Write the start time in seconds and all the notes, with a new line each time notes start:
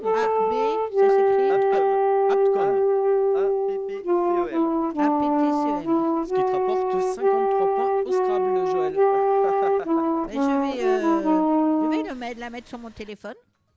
0.00 A4
0.89 G4
4.01 F4
4.47 E4
4.92 D4
5.82 E4
6.25 F#4
7.16 G4
8.04 F#4
8.91 G4
9.81 E4
10.29 C#4
10.77 F#4
10.99 E4
11.20 D#4